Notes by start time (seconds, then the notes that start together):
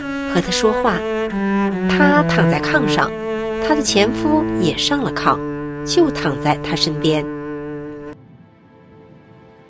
0.00 C#4
0.44 B3
0.87 A3
1.31 G3
1.72 F#3
2.15 E3
2.58 D3
3.00 A3
3.86 A2
4.75 D3